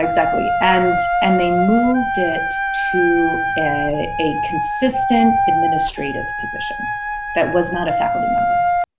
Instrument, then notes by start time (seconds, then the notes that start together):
flute
0.00 F5
1.93 G5
3.92 G#5
4.92 G5
5.94 G#5
7.87 F5